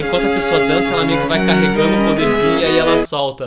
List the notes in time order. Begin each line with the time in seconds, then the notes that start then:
0.00 C#4 G#4 F5
0.88 C#3
1.08 B4
1.32 F#3 A#4 F#5
1.73 G3 D#4 D#5
1.96 C#4
2.18 G#3 B3 G#4 E5
2.40 A#3 C#4
2.61 B3 D#4 F#4 D#5
2.85 E4 G#4